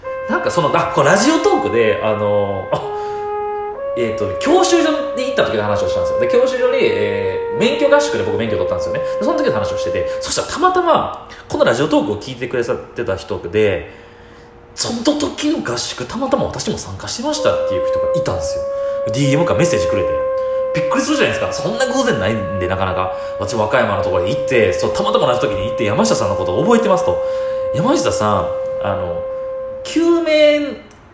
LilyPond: \new Staff \with { instrumentName = "horn" } { \time 4/4 \tempo 4 = 64 c''2. gis'4 | cis''2 c''4 ais'4~ | ais'4 c''2 ais'4~ | ais'1~ |
ais'2~ ais'8 c''4 cis''8~ | cis''8 c''2 cis''4.~ | cis''4. c''2~ c''8~ | c''1 | }